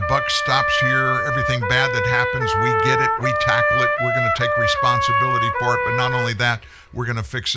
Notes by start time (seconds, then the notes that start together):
0.00 D5
1.61 B4
2.40 A4
3.22 D5
3.97 E5
4.39 D5
4.75 C#5
5.54 B4